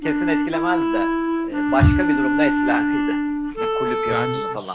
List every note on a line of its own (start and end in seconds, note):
0.00 0.49 D4
0.49 1.50 E4
1.50 3.54 D4
3.54 4.56 A4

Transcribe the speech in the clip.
kesin etkilemez de e, başka bir durumda etkiler miydi? Bir kulüp yapısını Bence falan.